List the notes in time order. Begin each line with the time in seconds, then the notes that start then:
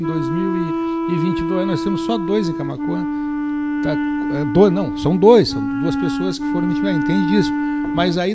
0.00 E4
2.75 D4
5.45 C#4
6.36 D4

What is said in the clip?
em 2022, nós temos só dois em Camacuã. Tá, é, dois, não, são dois, são duas pessoas que foram vítimas, entende disso. Mas aí